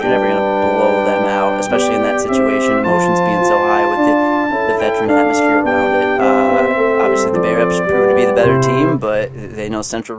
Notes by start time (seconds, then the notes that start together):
0.00 G3 D4 B4 G5
1.69 B3 G4 D5
2.27 C4 C5 E5
2.83 F3 F4 A5
3.40 F4
3.96 D4 D5
4.49 C#4 E4 A4
4.79 G5
5.07 D4 F5
5.62 B3 G4 G5
6.19 C4 E5
6.49 B3
6.76 A3 A4
7.03 G3
7.32 F3 D5
7.85 G3 B3 G4
8.41 C3 E4 C5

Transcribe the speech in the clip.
You're never going to blow them out, especially in that situation. Emotions being so high with the the veteran atmosphere around it. Uh, obviously, the Bay Reps proved to be the better team, but they know Central